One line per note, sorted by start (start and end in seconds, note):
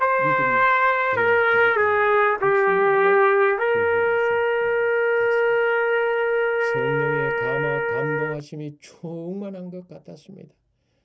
0.00 1.16 C5
1.16 1.76 A#4
1.76 2.36 G#4
2.41 3.58 G4
3.58 8.38 A#4